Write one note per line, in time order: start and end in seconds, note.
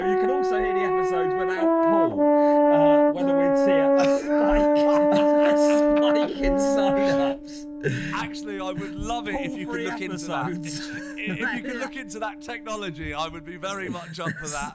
0.00 1.57 F#4
1.57 2.10 E4
2.10 3.15 D4
3.15 4.21 C#4
4.22 6.32 D4
6.33 7.35 C#4
7.35 13.93 D4